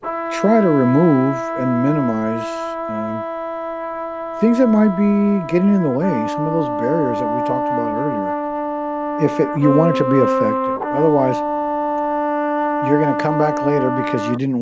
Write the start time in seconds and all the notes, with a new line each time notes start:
0.03 E4
6.00 D4
9.60 C4
10.82 D4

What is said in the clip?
try to remove and minimize um, things that might be getting in the way, some of those barriers that we talked about earlier if it, you want it to be effective. Otherwise, you're going to come back later because you didn't